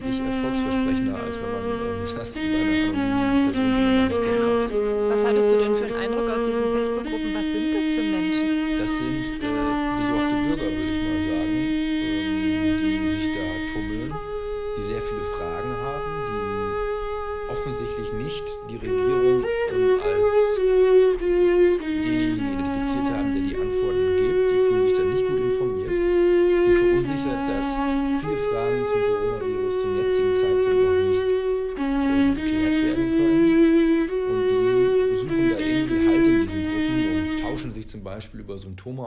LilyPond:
\new Staff \with { instrumentName = "viola" } { \time 4/4 \tempo 4 = 51 c'4 ais4 dis'8 cis'8 c'8 ais8 | gis4 ais4 dis'2 | d'4 dis'2. | gis'1 |
fis'8 ais'16 fis'16 gis'8 fis'8 f'8 dis'8 cis'4 | fis'2 f'4 cis'4 | gis'4 fis'2 cis'8 dis'8 | e'4 fis'4 e'16 dis'16 e'8 dis'4 | }